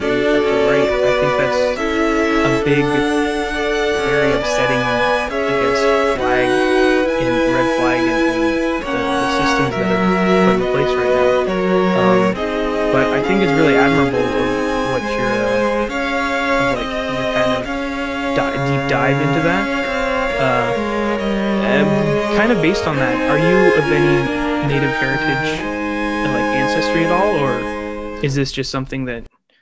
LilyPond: <<
  \new Staff \with { instrumentName = "violin" } { \time 4/4 \tempo 4 = 68 d''2 e''4 fis''4~ | fis''4 gis''4 e''4 fis''4 | gis''2 fis''4 e''4 | dis''4 cis''4 dis''4 f''4 |
gis''2 f''4 dis''4 | f''1 | dis''2 gis''2 | g''4 gis''2. | }
  \new Staff \with { instrumentName = "violin" } { \time 4/4 a'4 b'4 a'2 | d''2 cis''4 b'4~ | b'2 cis''4 ais'4 | b'4 ais'4 gis'2~ |
gis'4 c''4 cis''4 dis''4 | cis''1~ | cis''2 c''4 ais'4~ | ais'4 c''2. | }
  \new Staff \with { instrumentName = "viola" } { \time 4/4 fis'2 e'4 d'4 | a'4 b'4 gis'4 fis'4 | e'2 cis'4 fis'4~ | fis'2 dis'4 cis'4 |
dis'4 gis'2.~ | gis'2. ais'4~ | ais'8 gis'4. dis'8 gis'8 f'8 d'8 | dis'1 | }
  \new Staff \with { instrumentName = "cello" } { \time 4/4 d'8 cis'8 b4 cis'4 d'4~ | d'8 cis'8 b4 cis'4 dis'4 | e'2 ais4 fis4 | b4 fis4 c'4 cis'4 |
c'4 gis4 cis'4 c'4 | cis'4 cis4 cis'8 c'8 ais8 gis8 | g4 gis8 ais8 c'8 f'8 cis'8 ais8 | dis'8 dis8 gis2. | }
>>